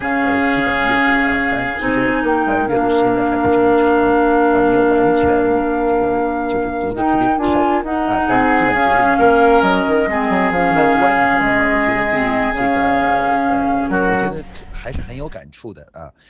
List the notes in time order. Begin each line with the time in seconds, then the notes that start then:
0.00 C#3 C#4 G#4 F5
1.79 C4 D#4 G#5
2.22 A#3 A#4 G5
2.45 G#3
2.68 A#3 D4 F5
6.93 D#4 G5
7.37 D4 F4 G#5
7.83 D#4 F#5
8.27 C4 G#4
8.72 C#4 F5
9.18 A#3 A#4
9.61 F#3 D#5
9.87 D#3
10.07 G#3 C4 G#4
10.29 F#3
10.50 F3 C#4 F5
10.73 D#3
10.98 C#3
11.39 G#3 D#5
12.10 C4
12.52 C#3 C#4 F5
13.88 F#3 F#4 A#4